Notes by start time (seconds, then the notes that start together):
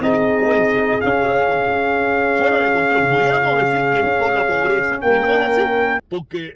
0.00 C4 D#4 G#4 D#5
1.00 C#4 F5
3.02 C#3
4.03 C#4
5.01 A#3 A#4 G5